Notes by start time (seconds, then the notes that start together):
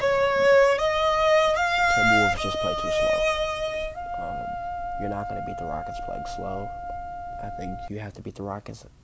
0.00 C#5
0.78 D#5
1.55 F5
2.37 D#5
3.94 F5